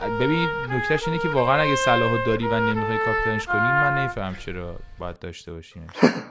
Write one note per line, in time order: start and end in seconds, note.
0.00 0.67 A#4
0.67 1.01 G#4
1.01 1.35 A#4
1.35 2.39 C5
2.41 2.74 A#4
2.74 3.43 A4
3.47 4.16 F4